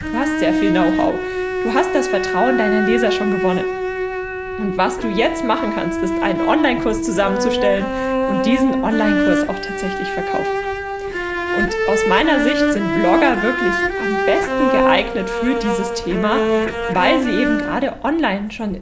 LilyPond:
\new Staff \with { instrumentName = "cello" } { \time 4/4 \tempo 4 = 108 dis'2 fis'2~ | fis'1~ | fis'4 e'2.~ | e'4 b4 c'2 |
d'4 g'2. | f'4 a'4 d'4 e'4 | f'4 g'4 c'4 ais4~ | ais4 a4 ais8 c'8 d'4 | }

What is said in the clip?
du hast sehr viel Know-how, du hast das Vertrauen deiner Leser schon gewonnen. Und was du jetzt machen kannst, ist einen Online-Kurs zusammenzustellen und diesen Online-Kurs auch tatsächlich verkaufen. Und aus meiner Sicht sind Blogger wirklich am besten geeignet für dieses Thema, weil sie eben gerade online schon